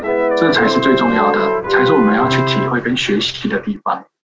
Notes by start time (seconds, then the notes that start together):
0.00 G#3 B3 E4 E5
0.30 D5
0.55 A3 C4 C5
0.83 G3
1.09 F#3 D4
1.15 A4
1.36 E4
1.62 G3 F4 G4 B4
2.18 C3 E4 C5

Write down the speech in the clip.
这才是最重要的，才是我们要去体会跟学习的地方。